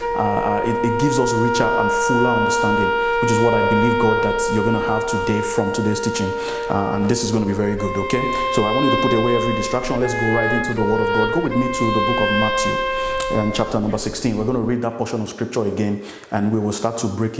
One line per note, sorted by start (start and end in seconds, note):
0.00 7.77 A#4
7.77 9.99 C5
10.01 10.75 G#4
10.76 11.49 A#4
11.49 13.71 C5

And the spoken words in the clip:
Uh, uh, it, it, gives us richer and fuller understanding, which is what I believe, God, that you're going to have today from today's teaching. and this is going to be very good, okay? So I want you to put away every distraction. Let's go right into the Word of God. Go with me to the book of Matthew and chapter number 16. We're going to read that portion of scripture again and we will start to break